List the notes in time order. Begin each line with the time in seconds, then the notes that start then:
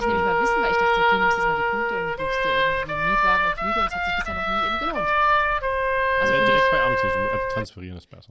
0.00 A#4
2.17 C5
2.88 D5
3.56 E5
3.90 F5
4.25 E5
4.94 D5
5.61 C5